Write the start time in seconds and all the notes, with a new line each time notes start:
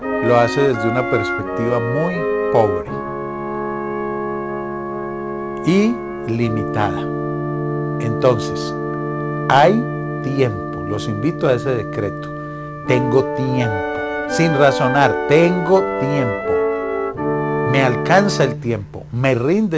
0.00 C4 D#4 G#4 D#5
0.35 F#4
0.69 C#4 F4 F5
1.40 F#3 A#4 D#5
2.12 G#3 C4 G#4
2.85 C#3 G#3 F4 C#5
6.41 D3 A3 D5
12.83 D4 A4
13.56 C#4 F#5
14.28 B3 B4 G5
14.98 A3 F#4 F#5
15.70 G3 B4 E5
16.42 A3 C#4 A4
16.79 G4
17.14 D3 A3 F#4 D5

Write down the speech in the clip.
lo hace desde una perspectiva muy pobre y limitada. Entonces, hay tiempo. Los invito a ese decreto. Tengo tiempo. Sin razonar, tengo tiempo. Me alcanza el tiempo, me rinde